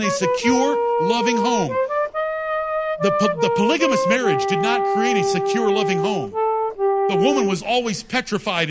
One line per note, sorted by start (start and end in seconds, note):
0.00 0.19 C#5
0.19 0.40 B4
0.41 1.67 A#4
1.67 1.87 C5
1.87 2.08 D5
2.13 2.98 D#5
2.98 3.34 D5
3.34 3.76 A#4
3.78 4.19 C5
4.19 6.30 G4
6.31 6.73 A4
6.75 7.59 G4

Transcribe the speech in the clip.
a secure, loving home. The, the polygamous marriage did not create a secure, loving home. The woman was always petrified